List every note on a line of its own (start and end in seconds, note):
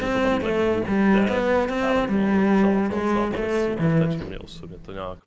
0.00 0.41 C4
0.41 0.82 A3
0.87 1.27 G3
1.27 1.69 B3
1.69 2.08 C4
2.08 2.90 G3
2.90 3.31 G#3
3.35 3.77 A3
3.78 4.20 E3